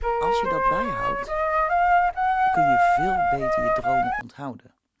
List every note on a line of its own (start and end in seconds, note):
0.02 0.44 A#4
0.45 0.83 C5
0.83 1.25 C#5
1.27 1.69 D#5
1.69 2.11 F5
2.15 2.55 F#5
2.55 2.97 F5
2.97 3.17 F#5
3.17 3.38 F5
3.39 3.81 D#5
3.83 4.03 F5
4.03 4.12 F#5
4.12 4.21 G#5